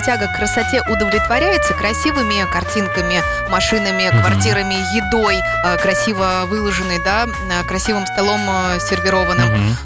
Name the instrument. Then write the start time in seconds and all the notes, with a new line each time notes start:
trumpet
0.00 F#5
0.85 E5
1.32 D5
1.74 C#5
2.64 D5
3.49 E5
4.39 F#5
5.22 E5
5.65 D5
6.11 C#5
7.85 F#5
8.71 D5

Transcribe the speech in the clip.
тяга к красоте удовлетворяется красивыми картинками, машинами, Мгм. квартирами, едой, э, красиво выложенной, да, э, красивым столом э, сервированным, Мгм.